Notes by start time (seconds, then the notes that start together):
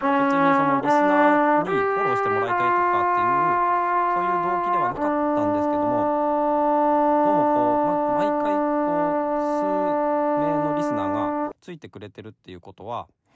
0.01 C#4
0.83 D4
1.66 G4
2.48 F4
4.96 D4